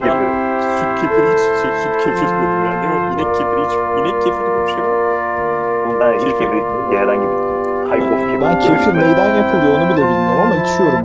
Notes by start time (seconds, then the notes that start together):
0.00 C4 E4 G4 C5
1.04 A3 A4
2.10 F3 F4
3.15 A#3 A#4 D5
6.84 B3 G4
7.87 C4 E4 E5
8.42 D4 F5
8.94 E4 C5 G5
9.96 F3 F4 A5
10.53 E4